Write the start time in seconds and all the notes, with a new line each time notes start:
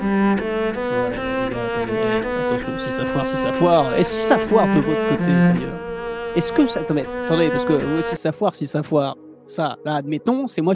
0.00 G3
0.39 A3
0.74 B3
1.16 C4
1.51 A#3
1.87 A3
2.23 B3
2.62 C4
3.73 A#3
4.09 A3
4.50 G3
4.82 A3
5.18 F3
5.57 A#3
7.04 B3
7.82 A#3